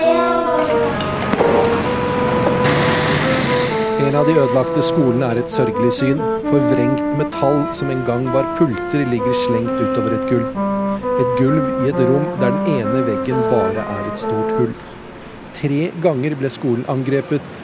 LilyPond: \new Staff \with { instrumentName = "bassoon" } { \time 4/4 \tempo 4 = 131 b,4 b8 ais8 gis4 ais4 | b2. c'8 b8 | a4 b4 e2 | a8 b8 cis'8 a8 d'2 |
e'4 f'4 e'4 f'4 | b4 c'2 g4 | b4 c'4 f4 g4 | c'4 a4 gis4 a4 | }